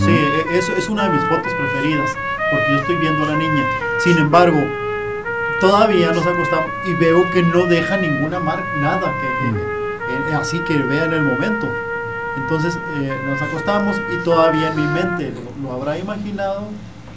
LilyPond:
\new Staff \with { instrumentName = "trumpet" } { \time 4/4 \tempo 4 = 126 cis''4 b'4 a'4 b'4 | c''8 cis''8 dis''4 cis''4 c''4 | ais'4 gis'2 ais'4 | gis'4 c''4 cis''2 |
dis''4. cis''4. c''4 | gis'4 ais'2.~ | ais'2.~ ais'8 c''8~ | c''8 ais'4. a'4 f'4 | }